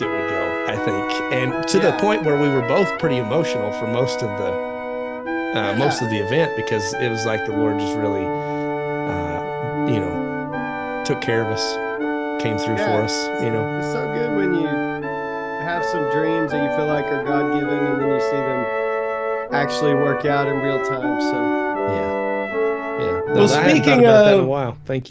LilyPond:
<<
  \new Staff \with { instrumentName = "trumpet" } { \time 4/4 \tempo 4 = 80 e''4 fis''4 gis''4 fis''8 e''8 | fis''2. g''4 | a''4~ a''16 g''8. fis''2~ | fis''2 g''2 |
fis''2.~ fis''8 g''8 | a''2 g''4 fis''4 | e''2 d''4 e''4 | fis''4 e''2 fis''4 | }
  \new Staff \with { instrumentName = "horn" } { \time 4/4 b'2. ais'4 | b'1 | a'1~ | a'2 b'4 a'4~ |
a'1~ | a'4 cis''4 d''8 a'4 b'8 | cis''2 b'4 a'8 g'8 | fis'4 b'4 a'2 | }
  \new Staff \with { instrumentName = "trombone" } { \time 4/4 gis'4 fis'4 e'8 dis'8 e'4 | dis'2. e'4~ | e'2 d'2~ | d'2. e'4 |
d'1 | e'4 a'4 d'8 e'8 fis'8 gis'8 | a'2 fis'4 e'4 | d'2 cis'4 a4 | }
  \new Staff \with { instrumentName = "tuba" } { \time 4/4 e'4 dis'4 e'8 dis'8 cis'4 | b2. e'4 | cis'2 d'4 d4~ | d4 d'8 c'8 b4 cis'4 |
d'2 d4 d'4 | cis'4 a4 b8 cis'8 d'4 | a2 b4 cis'4 | d'4 g4 a4 d4 | }
>>